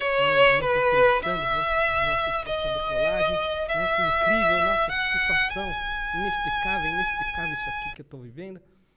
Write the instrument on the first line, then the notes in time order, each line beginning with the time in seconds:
violin
0.00 C#5
0.60 B4
1.22 E5
2.46 D#5
3.68 E5
4.89 F#5
5.49 G#5